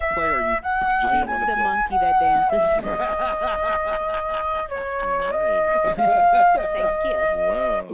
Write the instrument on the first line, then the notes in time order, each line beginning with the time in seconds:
flute
0.00 E5
0.62 F#5
1.26 G#5
1.89 F#5
2.49 E5
2.82 D#5
4.69 C#5
5.31 D#5
5.97 F5
6.57 D#5